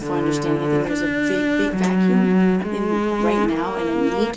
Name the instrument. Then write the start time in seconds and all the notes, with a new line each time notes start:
cello
0.00 D3
0.87 D4
1.72 F#3
2.63 G#3
3.49 A#3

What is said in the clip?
for understanding. I think there's a big, big vacuum in right now and a need